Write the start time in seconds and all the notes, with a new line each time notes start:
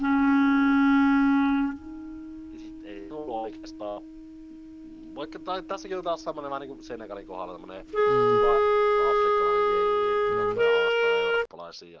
0.00 C#4
1.72 D#4
7.93 G#4
10.56 A#4